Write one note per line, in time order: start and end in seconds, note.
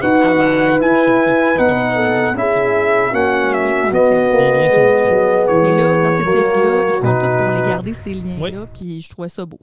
0.00 0.79 D#4
0.00 0.79 F#4
0.00 1.95 B4
0.00 0.79 F#5
0.79 1.56 E4
0.79 1.57 E4
0.79 1.58 G#5
1.56 2.34 B3
1.56 2.34 D#4
1.56 2.36 F#5
1.95 2.34 A4
2.34 3.12 C#4
2.34 3.12 E4
2.34 3.10 G#4
2.34 3.14 E5
3.10 3.90 A#3
3.10 3.89 C#4
3.10 4.66 F#4
3.10 3.53 F#5
3.53 3.92 E5
3.89 6.22 B3
3.89 4.30 B3
3.89 5.47 D#5
4.31 4.69 A#3
4.69 5.08 G#3
4.69 6.25 G#4
5.09 5.48 F#3
5.47 6.24 E3
5.47 7.03 C#5
6.22 7.01 F#3
6.22 7.00 A#3
6.22 7.81 F#4
7.01 7.79 B2
7.01 7.82 D#4
7.01 7.81 B4